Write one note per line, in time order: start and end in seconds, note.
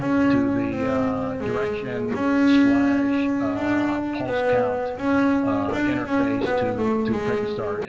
0.00 0.71 C#4
0.71 1.40 C4
1.40 2.12 G#3
2.14 3.55 C#4
3.55 4.26 D4
4.26 4.97 B3
4.97 5.69 C#4
5.72 6.05 D4
6.05 6.41 C#4
6.44 6.78 B3
6.78 7.12 A3
7.12 7.83 G#3